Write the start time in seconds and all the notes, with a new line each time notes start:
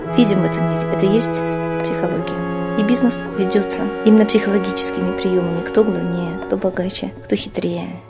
0.00 E3 E4 G#4 E5
1.12 B4
2.17 F3 C#4 C#5
3.30 F#3 F#4 A#4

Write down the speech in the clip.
видим в этом мире, это есть психология. И бизнес ведется именно психологическими приемами. Кто главнее, кто богаче, кто хитрее.